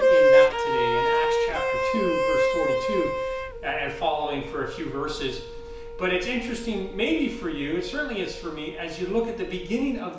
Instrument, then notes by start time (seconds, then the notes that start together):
violin
0.00 C5
0.51 A#4
1.54 C5
3.50 A#4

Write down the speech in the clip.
in that today in Acts chapter 2, verse 42, uh, and following for a few verses. But it's interesting, maybe for you, it certainly is for me, as you look at the beginning of